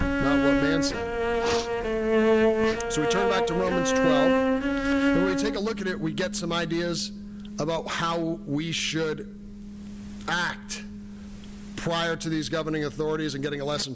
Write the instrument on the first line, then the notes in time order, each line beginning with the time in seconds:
cello
0.00 C#4
0.93 A#3
1.83 A3
2.74 A#3
3.70 C4
4.61 C#4
5.53 G#3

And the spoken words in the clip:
not what man said. So we turn back to Romans 12, and when we take a look at it, we get some ideas about how we should act prior to these governing authorities and getting a lesson